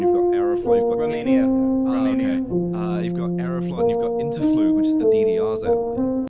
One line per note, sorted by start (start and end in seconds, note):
0.00 0.62 F4
0.64 1.24 A#3
1.24 2.49 C4
2.50 3.75 F3
3.77 4.39 A#3
4.39 5.00 D#4
5.00 5.63 A3
5.64 5.96 A#3
5.96 6.27 C4